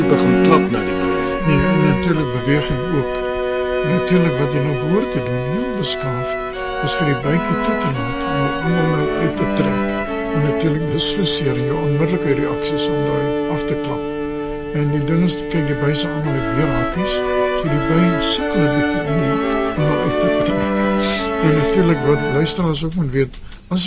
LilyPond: <<
  \new Staff \with { instrumentName = "violin" } { \time 4/4 \tempo 4 = 85 fis'4 cis''2 dis''4~ | dis''1~ | dis''16 e''4 fis''4 e''4 fis''8.~ | fis''4~ fis''16 e''2 fis''8.~ |
fis''1~ | fis''2. e''4 | d''4 e''4 fis''4 e''4 | d''4 e''2 fis''4 | }
  \new Staff \with { instrumentName = "violin" } { \time 4/4 cis'4 fis'4 ais'4 b'4~ | b'1~ | b'4~ b'16 cis''4 b'4 cis''8.~ | cis''16 fis'4 b'4 a'4.~ a'16~ |
a'1~ | a'1 | b'4 a'2~ a'8 g'8 | fis'4 b'4 a'2 | }
  \new Staff \with { instrumentName = "viola" } { \time 4/4 ais4 cis'4 fis'2~ | fis'1~ | fis'2~ fis'16 b4 cis'8.~ | cis'16 d'2 cis'4 d'8.~ |
d'1~ | d'2. e'4 | fis'4 e'4 d'4 cis'4 | d'2 cis'4 a4 | }
  \new Staff \with { instrumentName = "cello" } { \time 4/4 fis4 ais4 fis4 b4~ | b1~ | b4~ b16 ais4 gis4 ais8.~ | ais16 b8 a8 g4 a4 d8.~ |
d1~ | d2 d'4 cis'4 | b4 cis'4 d'4 a4 | b8 a8 g4 a4 d4 | }
>>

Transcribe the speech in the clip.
nie begin klap na die bye nie. Nee, en natuurlik beweging ook. Natuurlik wat jy nou behoort te doen, heel beskaafd, is vir die bytjie toe te laat om die angel nou uit te trek. Maar natuurlik dis verseer en jou onmiddellike reaksies om daai af te klap. En die ding is kyk die by se angel het weer hakies, so die by sukkel 'n bietjie om die angel uit te trek. En natuurlik wat luisteraars ook moet weet, as